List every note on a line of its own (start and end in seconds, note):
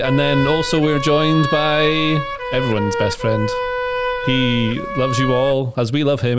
0.03 0.81 B4
0.81 2.38 C#5
2.38 2.75 B4
2.75 3.14 A#4
3.19 4.75 B4
4.75 5.53 C#5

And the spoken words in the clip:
And then also, we're joined by everyone's best friend. He loves you all as we love him.